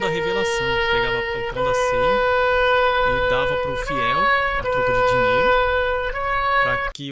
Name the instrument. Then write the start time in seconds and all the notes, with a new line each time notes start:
oboe
0.00 A#4
1.55 B4
3.85 C#5
4.63 B4
6.13 C#5